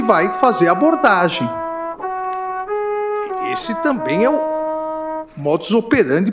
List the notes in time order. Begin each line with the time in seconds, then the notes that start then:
0.00 F#4
1.31 E4
2.01 F#4
2.67 G#4
3.28 F#4
3.62 E4
3.95 D#4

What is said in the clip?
vai fazer a abordagem. Esse também é o modus operandi